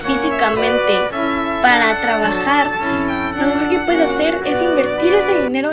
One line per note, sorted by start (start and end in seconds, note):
0.00 0.55 A#3
0.00 0.53 C#4
0.00 0.55 C#5
0.00 0.28 F#5
0.30 0.56 E5
0.53 1.09 B3
0.53 1.08 F#4
0.53 1.10 B4
0.53 1.11 D5
1.09 1.64 C#4
1.09 1.67 E4
1.09 3.86 A4
1.09 1.66 E5
1.67 2.77 D4
1.67 2.21 D4
1.67 2.22 F#5
2.21 2.76 F#3
2.21 3.04 A5
2.78 3.34 C#4
2.78 3.33 E4
3.08 3.32 G5
3.32 3.87 D4
3.32 4.42 F#5
3.87 4.42 A#3
3.87 4.42 C#4
3.87 4.96 F#4
4.42 5.48 B3
4.42 4.97 B3
4.42 5.48 D5
4.96 5.48 F#4
4.96 5.48 B4